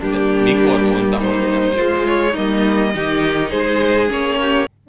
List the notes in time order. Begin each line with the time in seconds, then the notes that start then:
0.00 G3 A#3 D4 G4
1.18 D#4 C5
1.75 G#3 F4
2.06 C#5
2.32 G3 A#3 D#4 D#5
2.94 D#3 D#4 G4
3.50 G#3 G#4 C5
4.07 A#3 C#4 C#5
4.41 G4